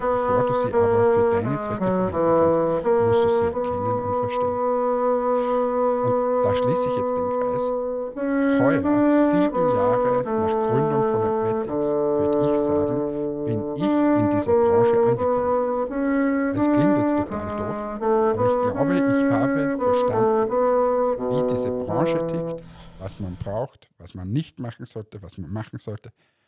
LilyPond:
\new Staff \with { instrumentName = "bassoon" } { \time 4/4 \tempo 4 = 85 b4 ais4 gis8 fis8 e4 | ais4 b2.~ | b2.~ b8 cis'8~ | cis'8 d'4 b4 a4.~ |
a8 d2. d'8~ | d'8 ais4 b4 cis'4 d'8~ | d'8 gis4 a8 b8 cis'4. | b8 a8 b4 b,4 e4 | }